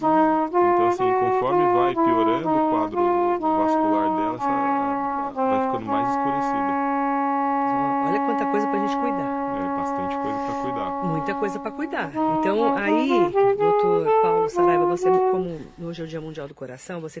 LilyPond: \new Staff \with { instrumentName = "saxophone" } { \time 4/4 \tempo 4 = 124 dis'4 f'4 fis'4 f'4 | e'4 dis'4 f'4 dis'4~ | dis'4 cis'2 c'4 | cis'1~ |
cis'1~ | cis'1~ | cis'4 dis'4 cis'8 dis'8 f'8 g'8 | gis'4 a'4 f'4 fis'4 | }